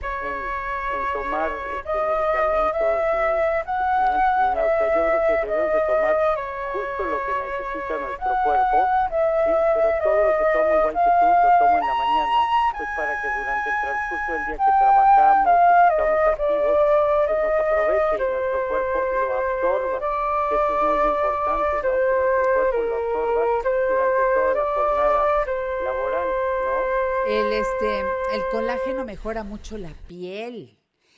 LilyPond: \new Staff \with { instrumentName = "flute" } { \time 4/4 \tempo 4 = 66 cis''2 dis''4 e''4 | fis''4 e''4 dis''4 cis''4~ | cis''4 fis''4 e''4 dis''4 | f''4 ais''4 gis''2 |
g''4 f''8 dis''8 d''4 dis''4 | c''2 d''2 | c''4 ais'4 c''4 d''4 | c''1 | }